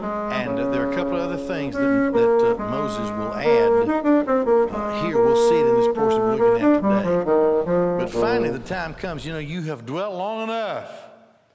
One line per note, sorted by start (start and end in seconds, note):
0.00 0.43 G#3
0.43 1.70 C#3
1.72 2.12 C#4
2.12 2.54 A#3
2.58 3.43 G#3
3.43 3.85 A#3
3.85 4.03 D#4
4.03 4.24 D4
4.26 4.45 C4
4.45 4.66 A#3
4.71 5.12 G#3
5.12 5.94 A#3
5.94 6.37 A3
6.38 6.59 A#3
6.60 6.81 D4
6.81 7.02 G3
7.03 7.24 F3
7.24 7.64 D#3
7.64 8.07 F3
8.12 8.55 A#2